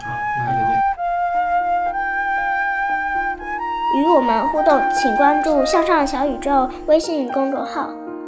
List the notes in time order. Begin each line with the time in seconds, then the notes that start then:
0.00 G#5
0.46 G5
0.96 F5
1.92 G5
3.38 G#5
3.58 A#5
4.56 G5
5.53 D#5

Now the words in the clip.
好，再见再见。与我们互动，请关注“向上小宇宙”微信公众号，